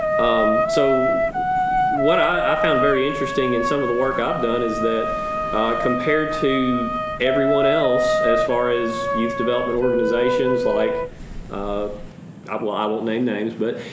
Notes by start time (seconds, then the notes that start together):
0.00 D#5
0.65 E5
1.32 F#5
1.97 E5
2.33 D#5
2.93 C#5
4.26 D#5
7.23 E5
7.82 D#5
8.48 C#5
9.80 B4